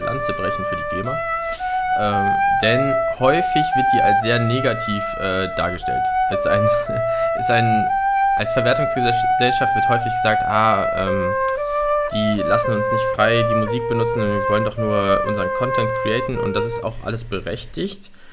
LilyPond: \new Staff \with { instrumentName = "flute" } { \time 4/4 \tempo 4 = 114 d''2 e''4 fis''4 | g''4 e''4 fis''4 g''4 | e''2. fis''4 | d''4 e''4 fis''4 g''4 |
e''4 fis''4 g''4 fis''4 | e''4 c''4 d''4 e''8 d''8 | c''4 d''4 ais'4 c''4 | d''4 c''2 ais'4 | }